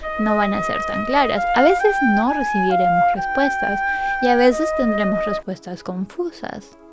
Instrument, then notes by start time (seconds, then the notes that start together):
flute
0.01 D#5
1.36 F5
1.79 G5
2.26 G#5
2.70 F5
3.16 G5
4.49 D#5